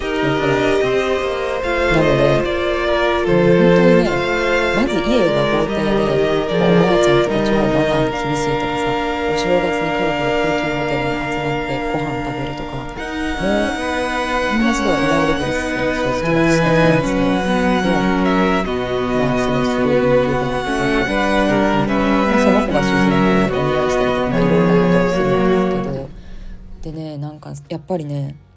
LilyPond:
<<
  \new Staff \with { instrumentName = "violin" } { \time 4/4 \tempo 4 = 74 dis''2 f''8 dis''8 d''4 | c''4 f''4 d''4 dis''4 | d''4 dis''4 f''2~ | f''1 |
fis''1 | gis''4 fis''4. e''8 dis''4~ | dis''8 b'8 fis''2 e''4 | fis''8 e''8 dis''4 cis''2 | }
  \new Staff \with { instrumentName = "violin" } { \time 4/4 ais'4 c''2~ c''8 ais'8 | a'4 c''4 ais'2~ | ais'1~ | ais'1~ |
ais'4 b'4 cis''4 b'4~ | b'2 ais'4 fis'4~ | fis'2 b'8 ais'8 b'4 | ais'4 fis'4 gis'4 fis'4 | }
  \new Staff \with { instrumentName = "viola" } { \time 4/4 g'2 f'2~ | f'2. g'4 | gis'8 f'8 dis'4 d'2~ | d'1 |
dis'2 cis'4 dis'4 | e'8 dis'8 cis'8 b8 cis'4 b4~ | b4. cis'8 d'4 cis'8 b8 | cis'4 b2 ais4 | }
  \new Staff \with { instrumentName = "cello" } { \time 4/4 dis'8 d'8 c'8 ais8 a4 ais4 | f4 a4 ais8 gis8 g8 dis8 | f8 ais8 g8 dis8 ais2~ | ais1 |
dis'8 cis'8 b4 ais4 b4 | e4 fis2 b,4 | b4. a8 g2 | fis4 b4 f4 fis4 | }
>>